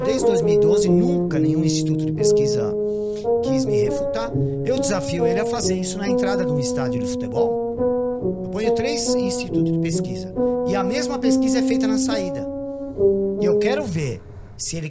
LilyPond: \new Staff \with { instrumentName = "tuba" } { \time 4/4 \tempo 4 = 139 c'8 ais8 gis4 f4 dis4~ | dis4 gis2~ gis8 ais8 | c'8 gis8 cis'4 cis4 cis'4 | ais4 fis4 b2~ |
b4 ais4 b4 fis4 | ais4 b4 e4 fis4 | b2 c'2 | cis'2 g4 gis4 | }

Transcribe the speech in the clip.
desde 2012, nunca nenhum instituto de pesquisa quis me refutar. Eu desafio ele a fazer isso na entrada de um estádio de futebol. Eu ponho três institutos de pesquisa. E a mesma pesquisa é feita na saída. E eu quero ver se ele